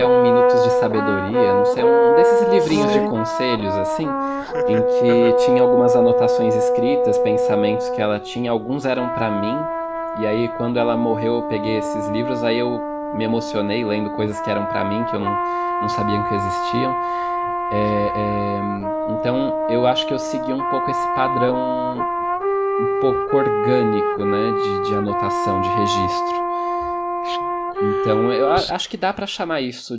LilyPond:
\new Staff \with { instrumentName = "trombone" } { \time 4/4 \tempo 4 = 67 b4 cis'8 b8 ais4 gis8 e'8 | dis'8 cis'8 b2.~ | b4 fis'4 e'2 | d'1 |
e'4 f'2.~ | f'4 dis'2 f'4 | dis'8 f'8 g'4 gis'4 g'4 | f'2. g'4 | }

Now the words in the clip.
é um Minutos de Sabedoria, não sei, um desses livrinhos sei. de conselhos, assim, em que tinha algumas anotações escritas, pensamentos que ela tinha, alguns eram para mim, e aí quando ela morreu eu peguei esses livros, aí eu me emocionei lendo coisas que eram para mim, que eu não, não sabia que existiam. É, é, então eu acho que eu segui um pouco esse padrão um pouco orgânico, né, de, de anotação, de registro. Então, eu acho que dá para chamar isso